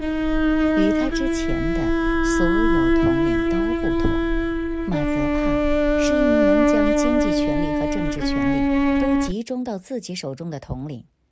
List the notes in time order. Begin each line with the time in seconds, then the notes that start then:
0.00 D#4
1.10 E4
4.90 D4
8.20 C#4